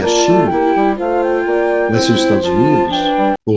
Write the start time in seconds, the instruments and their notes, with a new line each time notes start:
0.00 bassoon A#3, viola F4, horn D5, flute A5
0.28 bassoon A3
0.46 bassoon A#3, viola E4, flute G5
0.53 horn G4
0.75 bassoon G3
0.96 bassoon A3, viola F4, horn C5, flute F5
1.23 flute G5
1.45 bassoon A#3, horn D5
1.92 bassoon C4, viola E4, horn C5
2.42 bassoon F3, viola F4, flute A5
2.89 viola D4, horn B4, flute G5
3.17 bassoon G3